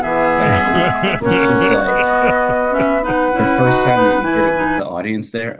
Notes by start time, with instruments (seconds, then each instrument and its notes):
0.00 bassoon E3, clarinet B3, oboe G#4, flute E5
0.61 bassoon G#3
1.20 bassoon A#3, clarinet C#4, oboe F#4, flute C#5
1.84 clarinet B3, bassoon B3, flute D#5
2.70 clarinet C#4, flute E5
3.02 clarinet D#4, oboe B4, flute F#5
3.32 bassoon C#4, clarinet E4
3.62 bassoon D#4, clarinet F#4
3.93 bassoon B3, clarinet D#4
4.21 bassoon E3, clarinet E4, flute G#5
4.54 clarinet D#4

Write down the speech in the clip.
And it's just like the first time that we did it with the audience there.